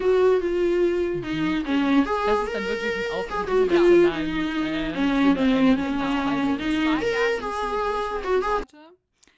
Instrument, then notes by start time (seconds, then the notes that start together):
viola
0.00 F#4
0.40 F4
1.22 D#4
1.65 C#4
2.05 G#4
2.47 A#4
3.29 G#4
3.47 F#4
3.70 F4
4.11 D#4
4.94 C#4
5.35 C4
5.75 C#4
6.58 D#4
7.00 A#4
7.40 G#4
8.23 F#4
8.42 G#4